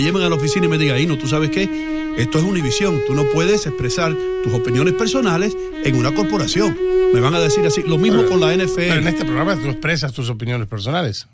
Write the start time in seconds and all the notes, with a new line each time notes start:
0.00 G#4
1.03 D#4
2.59 G#4
3.66 F#4
5.72 D#4
6.53 E4
6.75 F#4
7.32 G#4
7.82 F#4
8.86 D#4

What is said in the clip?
lleven a la oficina y me digan, no, tú sabes qué? Esto es Univisión. Tú no puedes expresar tus opiniones personales en una corporación. Me van a decir así. Lo mismo Pero- con la Pero NFL. en este programa tú expresas tus opiniones personales,